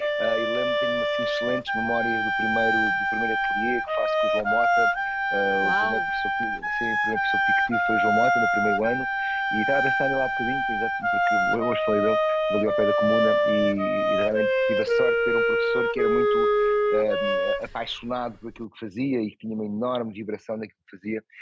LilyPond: \new Staff \with { instrumentName = "clarinet" } { \time 4/4 \tempo 4 = 109 d''2. g''4~ | g''2. dis''4 | f''4 g''2. | gis''4 g''4 f''2 |
g''1 | f''4 dis''2 d''4~ | d''4 dis''4 c''4 ais'4~ | ais'4 gis'2 cis''4 | }